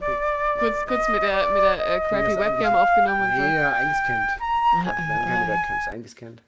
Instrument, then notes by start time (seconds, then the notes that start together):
flute
0.00 D5
0.86 D#5
1.32 D5
1.77 D#5
2.63 F5
3.06 G5
4.39 A#5
4.84 G#5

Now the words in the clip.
Pick Pick. kurz, ja, kurz so. mit der, mit der äh, crappy Webcam aufgenommen und nee, so. ja, eingescannt. Ah, Ja, wir hatten keine ah. Webcams, eingescannt.